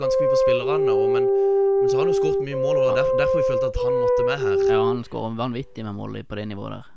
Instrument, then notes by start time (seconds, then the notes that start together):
horn
0.00 C5
0.61 G4
2.50 C5
3.75 B4
4.37 G4